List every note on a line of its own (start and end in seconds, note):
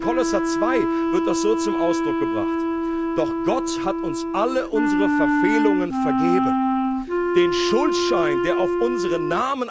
0.00 4.70 E4
4.71 5.87 D4
5.87 7.05 C4
7.07 9.42 F4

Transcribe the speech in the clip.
Kolosser 2 wird das so zum Ausdruck gebracht. Doch Gott hat uns alle unsere Verfehlungen vergeben. Den Schuldschein, der auf unseren Namen